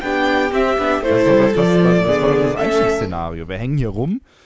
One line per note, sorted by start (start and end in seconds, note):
0.00 0.51 B3
0.00 0.52 D4
0.00 1.06 G4
0.00 0.51 G5
0.51 0.77 C4
0.51 1.02 E5
0.78 1.00 B3
0.78 1.03 D4
1.00 1.26 A3
1.00 1.53 E4
1.00 1.53 C5
1.07 2.06 A4
1.28 1.53 G3
1.53 2.06 F3
1.53 2.04 F4
1.53 2.56 D5
2.05 2.56 D3
2.05 2.56 B3
2.05 2.56 G#4
2.56 3.08 A3
2.56 3.08 C#4
2.56 3.07 A4
2.56 3.07 E5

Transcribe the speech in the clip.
Das ist doch das, was, was das war doch das Einstiegsszenario. Wir hängen hier rum